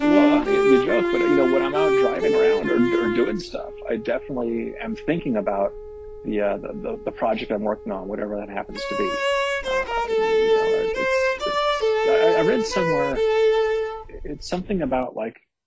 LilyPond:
\new Staff \with { instrumentName = "violin" } { \time 4/4 \tempo 4 = 137 d'4 g'4 f'2 | g'4 a'4 f'2 | gis'1~ | gis'1~ |
gis'1 | cis''2 c''8 ais'8 a'4~ | a'4 c''4 d''4 a'4~ | a'4 b'4 a'2 | }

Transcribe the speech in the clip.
Well, you joke, but you know, when I'm out driving around or or doing stuff, I definitely am thinking about the uh, the, the, the project I'm working on, whatever that happens to be. Uh, you know, it's it's. I, I read somewhere, it's something about like